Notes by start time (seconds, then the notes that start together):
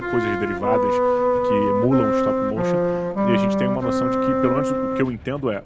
0.00 F4
0.61 B3
1.89 C4
2.55 F3
3.14 G3
3.80 C4